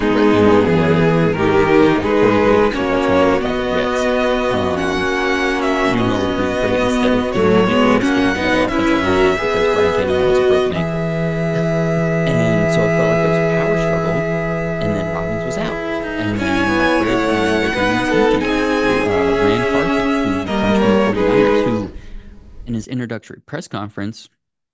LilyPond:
<<
  \new Staff \with { instrumentName = "violin" } { \time 4/4 \tempo 4 = 88 gis'2 ais'4 b'4 | cis''4 dis''2 fis''4~ | fis''16 e''8 dis''2 cis''4 fis''16~ | fis''8. e''2 dis''4 e''16~ |
e''1~ | e''1 | gis''4 fis''2 gis''4 | e''2 dis''8 cis''8 b'4 | }
  \new Staff \with { instrumentName = "violin" } { \time 4/4 dis'4 gis'4 g'4 gis'4 | fis'1~ | fis'1~ | fis'8. b'8 ais'8 b'2~ b'16~ |
b'1~ | b'1 | cis''2 b'8 a'8 gis'4~ | gis'2 ais'4 gis'4 | }
  \new Staff \with { instrumentName = "viola" } { \time 4/4 b2 dis'2 | cis'4 b2 cis'4~ | cis'4.~ cis'16 b4 a8 b8 cis'16~ | cis'16 dis'8 e'8 fis'8 gis'4 fis'4 gis'16~ |
gis'1~ | gis'1 | e'2 dis'2 | cis'2 ais4 dis'4 | }
  \new Staff \with { instrumentName = "cello" } { \time 4/4 gis4 e4 dis4 gis4 | ais4 b2 ais4~ | ais8. b2 fis8 gis8 ais16~ | ais16 b8 cis'4 b2 e16~ |
e1~ | e2. e'8 dis'8 | cis'8 b8 a4 b4 c'4 | cis'2 g4 gis4 | }
>>